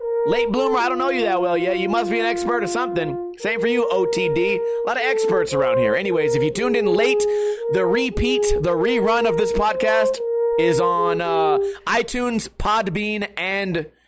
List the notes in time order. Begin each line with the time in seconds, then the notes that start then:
0.00 A#4
0.52 A4
0.78 F4
3.39 A#4
4.96 A4
5.49 C5
6.02 A#4
6.54 G#4
7.57 A#4
8.11 G#4
8.62 A#4
9.67 C5
10.16 A#4
10.94 G#4
11.23 G4